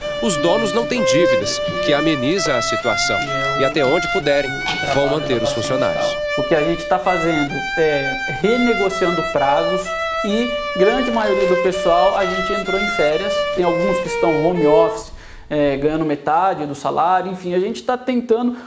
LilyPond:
\new Staff \with { instrumentName = "violin" } { \time 4/4 \tempo 4 = 128 d''2 c''4 d''4~ | d''4 e''4 f''4 e''4 | f''4 fis''2 d''4~ | d''2. e''8 f''8 |
g''2 f''4 e''4 | d''4 e''4 d''2 | c''4 d''4 e''4 f''4 | d''4 c''4 ais'4 a'4 | }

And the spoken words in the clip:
Os donos não têm dívidas, o que ameniza a situação. E até onde puderem, vão manter os funcionários. O que a gente está fazendo é renegociando prazos e grande maioria do pessoal a gente entrou em férias. Tem alguns que estão home office, é, ganhando metade do salário, enfim, a gente está tentando.